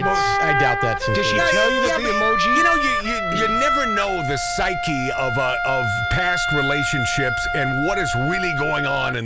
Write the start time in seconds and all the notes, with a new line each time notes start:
0.00 G4
1.00 C5
2.01 D5
3.03 E5
4.05 F5